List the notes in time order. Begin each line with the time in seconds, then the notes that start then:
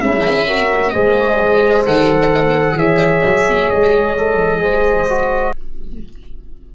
0.00 C#4 E4 G#4 E5
0.46 F#4 A#4
0.90 G#3 G#4 C5 D#5
1.85 D#3 A4 F#5
2.75 E3 G#4 C#5 E5
3.24 F#3
3.69 G#3 D#5
4.17 A4
4.59 G#4 C5
5.08 F#4